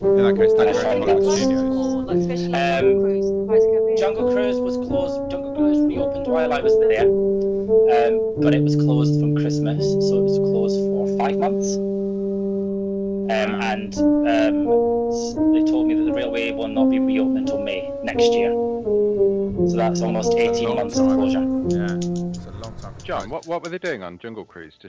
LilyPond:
\new Staff \with { instrumentName = "tuba" } { \time 4/4 \tempo 4 = 86 g8 a8 b8 g8 c'4 f4 | g4 a4 b4 cis'4 | d'8 cis'8 b8 a8 g4 a4 | d2 g2~ |
g1 | d'4 ais4 dis'4 cis'4 | c'4 cis'4 ais4 gis8 g8 | f4 ais4 c'4 f4 | }